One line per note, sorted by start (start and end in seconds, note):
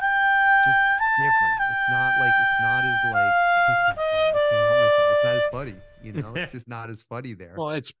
0.00 0.99 G5
0.99 1.58 A5
1.58 3.13 G5
3.13 3.92 F5
3.96 4.33 D#5
4.33 5.52 D5